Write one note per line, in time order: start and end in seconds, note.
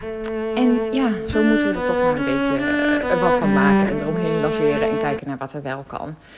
0.01 1.30 A3
1.32 1.75 D4
1.75 2.17 B3
2.17 2.59 C#4
2.59 3.01 D4
3.01 3.42 B3
3.42 3.85 G3
3.89 5.19 A3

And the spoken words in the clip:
En ja, zo moeten we er toch maar een beetje eh, wat van maken en eromheen laveren en kijken naar wat er wel kan.